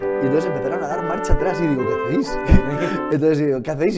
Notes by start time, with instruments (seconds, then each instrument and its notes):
0.00 tuba G3, trombone B3, horn D4, trumpet G4
0.88 tuba F#3, trombone D4, trumpet A4, horn A4
1.38 tuba G3, trumpet B4
1.59 horn G4
1.77 tuba A3, trombone C4, trumpet C5
2.04 horn F#4
2.24 tuba B3, trombone D4, horn G4, trumpet B4
2.49 tuba C4
2.70 tuba D4, horn F#4, trumpet A4
2.93 trombone C4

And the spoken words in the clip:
y entonces empezaron a dar marcha atrás y digo, ¿qué hacéis? entonces digo, ¿qué hacéis?